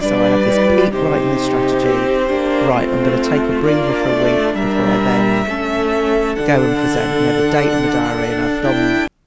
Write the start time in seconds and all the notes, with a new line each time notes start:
0.00 G3 D4 B4 D5
0.48 D#4
0.68 F4
0.91 C3 D#4 G4 C5
1.84 C4
2.28 A#3 D4
2.71 A3 C4 F4
3.63 A#3 D4 D5
4.09 A3
4.54 G3 A#4 E5
5.46 A3 C#4 A4
6.35 D3 D4 F#5
8.18 D4
8.62 E4 G5